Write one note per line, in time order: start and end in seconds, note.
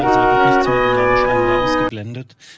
0.00 0.36 D#4
0.00 1.28 F#4
0.00 0.64 A#4
0.00 0.63 F#5
0.36 0.64 C#4
0.63 1.89 B3
0.63 0.96 D#5
0.63 1.89 G#5
0.96 1.27 D5
1.27 1.60 F4
1.27 1.89 D#5
1.60 1.89 D#4